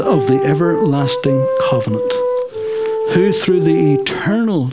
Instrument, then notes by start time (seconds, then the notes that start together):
horn
0.02 G4
0.61 A4
0.97 B4
1.24 C5
1.87 B4
2.51 A4
3.44 G4
4.07 F#4
4.22 E4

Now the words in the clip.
of the everlasting covenant, who through the eternal